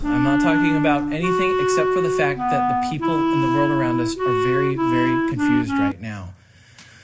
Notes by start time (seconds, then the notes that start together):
0.02 D4
1.19 F#4
2.35 B3
2.99 E4
4.16 F#4
4.74 E4
5.35 D4
5.65 C#4